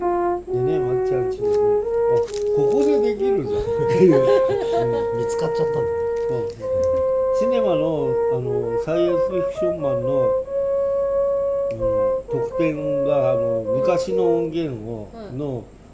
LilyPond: \new Staff \with { instrumentName = "horn" } { \time 4/4 \tempo 4 = 132 f'4 fis'2 gis'4 | ais'4 gis'2 g'8 gis'8 | ais'4 c''4 ais'2~ | ais'2~ ais'8 c''4.~ |
c''4. ais'4 gis'8 ais'8 dis''8 | c''8 cis''8 dis''8 cis''8 c''4 cis''4~ | cis''2 c''4 ais'8 c''8 | cis''2 c''4 ais'4 | }